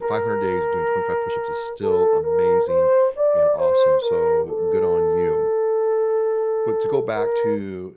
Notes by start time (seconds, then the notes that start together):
0.00 A#4
1.81 A4
2.23 A#4
2.67 C5
3.15 D5
3.58 C5
4.02 A#4
4.48 A4
7.14 A#4